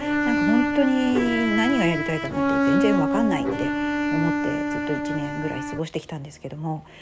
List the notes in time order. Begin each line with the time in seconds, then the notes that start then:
0.00 D4
1.17 E4
2.31 C#4
3.50 D4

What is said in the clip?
なんか本当に何がやりたいかなんて全然分かんないって 思ってずっと1年ぐらい過ごしてきたんですけども